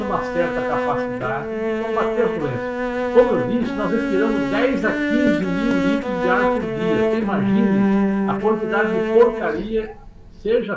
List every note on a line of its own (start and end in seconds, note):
0.00 1.20 B3
1.22 2.40 A3
2.40 3.60 B3
3.65 4.82 C#4
4.82 5.42 D4
5.42 6.02 C#4
6.02 6.61 B3
6.61 7.21 A3
7.23 8.39 G3
8.39 9.59 A3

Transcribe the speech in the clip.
uma certa capacidade de combater as doenças. Como eu disse, nós respiramos 10 a 15 mil litros de ar por dia. Você imagine a quantidade de porcaria, seja